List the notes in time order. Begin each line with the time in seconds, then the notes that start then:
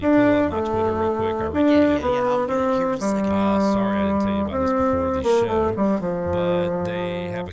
0.01 D4
0.50 A3
1.53 D4
2.01 B3
2.48 C4
3.00 G3
4.50 C4
5.23 A#3
5.46 A3
5.76 G3
6.00 F3